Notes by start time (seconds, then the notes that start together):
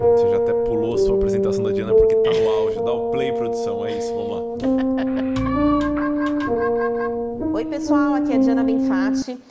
0.00 A#3
0.92 G3
1.87 A3
2.75 A#3
4.61 C4
5.53 D4
6.47 A#3
7.41 D#4
7.86 D4
8.30 C4